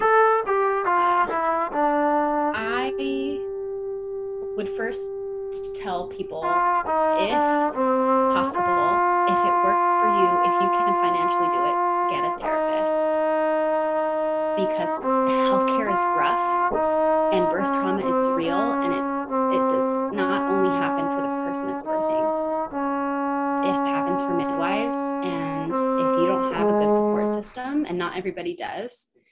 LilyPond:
\new Staff \with { instrumentName = "trombone" } { \time 4/4 \tempo 4 = 70 a'8 g'8 f'8 e'8 d'4 g'4~ | g'2.~ g'8 f'8 | dis'8 d'8 c'4 f'2~ | f'2~ f'8 dis'4.~ |
dis'4. c'4 f'4 dis'8~ | dis'8 cis'8 c'8 cis'4 c'4 cis'8~ | cis'4. dis'4 cis'4.~ | cis'2 c'4 gis4 | }